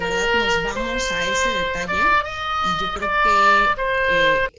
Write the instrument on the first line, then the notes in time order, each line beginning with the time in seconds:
oboe
0.00 A#4
0.75 C5
1.88 D5
2.23 D#5
3.01 D5
3.77 C5